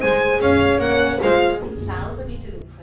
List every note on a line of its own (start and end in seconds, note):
0.00 0.40 G#3
0.00 0.81 G#4
0.00 0.40 C5
0.00 0.40 G#5
0.40 0.78 C#4
0.40 1.20 C#5
0.40 0.80 F5
0.78 1.18 A#3
0.78 1.21 C#4
0.78 1.20 F#5
1.20 1.62 G#3
1.20 1.61 F4
1.20 1.60 C5
1.20 1.62 F5